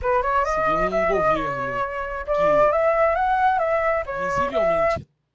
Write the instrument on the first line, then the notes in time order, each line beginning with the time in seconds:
flute
0.01 B4
0.22 C#5
0.44 D#5
0.91 E5
1.13 D#5
1.35 C#5
2.26 D5
2.72 E5
3.15 F#5
3.59 E5
4.05 C#5
4.52 E5